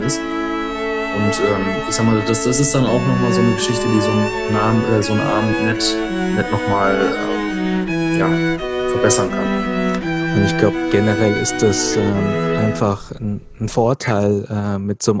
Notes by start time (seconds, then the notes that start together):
0.00 A3 C#4 E4 E5
0.74 A4
2.84 F#3 F#4 C#5 A5
3.58 G#3 D5
4.30 A3 C#5
4.64 B3
5.00 C#4 E4 G#5
5.39 B3
5.74 A3 F#5
6.09 F#3
6.41 B3 D#4 B4
6.79 A3 C#4
7.13 G#3 D#4
7.51 F#3
7.85 E3 E4 G#5
8.23 F#5
8.57 B3 F#4 D#5
9.28 G3 B3 E5
9.65 F#3
10.01 E3 E4 G5
10.72 B3 F#5
11.45 B2 D#4
11.77 A4
12.13 E3 B3 G#4 E5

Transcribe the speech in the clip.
ist. Und ähm, ich sag mal, das, das ist dann auch nochmal so eine Geschichte, die so einen, Namen, äh, so einen Abend nett, nett nochmal ähm, ja, verbessern kann. Und ich glaube, generell ist das ähm, einfach ein, ein Vorteil äh, mit so einem